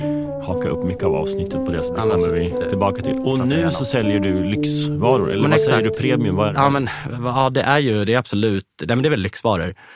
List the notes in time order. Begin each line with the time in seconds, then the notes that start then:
0.00 D4
0.24 C#4
0.49 B3
1.00 G3
1.50 C4
1.76 B3
2.00 A3
2.51 B3
3.02 C4
3.50 C#4
4.02 D4
4.51 D3
5.02 G3
5.49 A3
6.00 D3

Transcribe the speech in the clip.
haka upp mycket av avsnittet på det, så det ja, kommer vi det, tillbaka till. Och nu så säljer du lyxvaror, eller men vad exakt. säger du, premium? Vad är det? Ja, men, ja, det är ju det är absolut, nej, men det är väl lyxvaror.